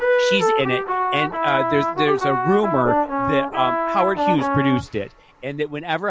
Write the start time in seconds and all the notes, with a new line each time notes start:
0.00 B4
0.40 A4
0.64 G4
0.87 F#4
1.32 E4
1.96 F#4
2.07 G4
2.20 F#4
2.63 E4
2.87 D4
3.08 C#4
3.53 E4
4.16 D4
4.39 C#4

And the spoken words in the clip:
she's in it. And uh, there's there's a rumor that um, Howard Hughes produced it, and that whenever